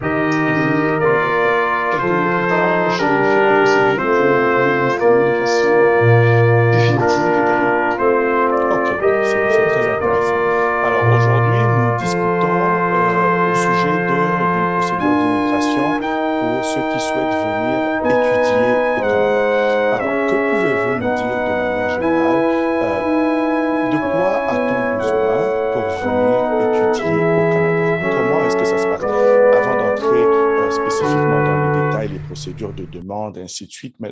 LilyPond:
<<
  \new Staff \with { instrumentName = "trumpet" } { \time 4/4 \tempo 4 = 60 dis''4 d''4 c''4 ais'4 | c''4 d''2 ais'4 | c''8 d''8 dis''4 d''2 | c''2. gis''4 |
g''2 gis''4 fis''4 | e''4 fis''4 gis''2~ | gis''4 fis''2 e''4~ | e''4 d''4 cis''4 b'4 | }
  \new Staff \with { instrumentName = "horn" } { \time 4/4 ais'2 a'4 g'4 | f'1~ | f'4 ais'2. | a'2. ais'4~ |
ais'2 b'4 c''4 | gis'4 b'2. | cis''2 b'8 a'8 gis'4 | a'4 b'4 a'2 | }
  \new Staff \with { instrumentName = "trombone" } { \time 4/4 g'4 f'4. dis'8 d'4 | c'4 ais2 d'4 | c'4 g'4 f'2~ | f'1 |
dis'1 | cis'4 dis'4 e'2~ | e'2 dis'4 e'4 | cis'4 b4 cis'4 fis'4 | }
  \new Staff \with { instrumentName = "tuba" } { \time 4/4 dis4 ais4 f4 g4 | a4 ais4 ais,4 ais4 | a4 g8 a8 ais4 ais,4 | f2. d'4 |
dis'2 b4 gis4 | cis'4 b4 e'4 dis'4 | cis'8 b8 a4 b4 e4 | fis4 gis4 a4 d4 | }
>>